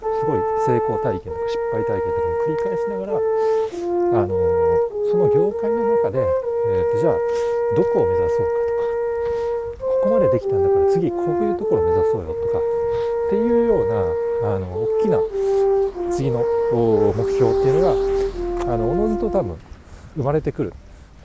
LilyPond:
\new Staff \with { instrumentName = "horn" } { \time 4/4 \tempo 4 = 98 a'2 ais'2~ | ais'4 a'4 f'4 ais'4 | gis'4 ais'4 c''8 ais'4.~ | ais'1 |
c''4 g'4 f'4 a'4 | ais'1 | a'4 g'4 f'8 ais'4 a'8 | g'2 f'2 | }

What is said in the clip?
すごい成功体験とか失敗体験とかも繰り返しながら、あの、その業界の中で、えーと、じゃあどこを目指そうかとかここまでできたんだから次こういうところを目指そうよとかっていうようなあの大きな次の目標っていうのがあのおのずと多分生まれてくる。